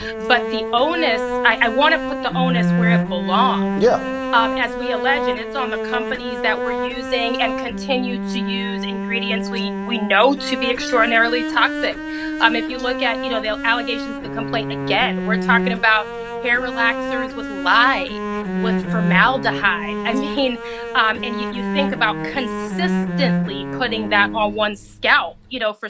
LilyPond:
\new Staff \with { instrumentName = "cello" } { \time 4/4 \tempo 4 = 78 a4 b4 c'4 f4 | g4 c'4 b4 a4 | b4 c'4 g2~ | g4. c'8 d'8 dis'8 d'8 dis'8~ |
dis'8 c'4 cis'4 cis4 fis8~ | fis8 ais4 c'4 cis'4 gis8 | fis8 f8 cis8 gis4 ais4 gis8 | g8 dis8 gis8 fis8 f8 cis8 gis,4 | }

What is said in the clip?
but the onus i, I want to put the onus where it belongs yeah um, as we allege, and it's on the companies that we're using and continue to use ingredients we, we know to be extraordinarily toxic. Um, if you look at, you know, the allegations of the complaint, again, we're talking about hair relaxers with lye, with formaldehyde. I mean, um, and you, you think about consistently putting that on one's scalp, you know, for